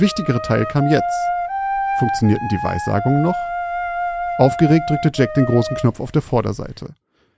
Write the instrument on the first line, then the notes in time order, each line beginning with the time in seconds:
flute
0.00 D#5
0.75 F5
1.47 G5
2.22 G#5
2.92 F5
5.14 D#5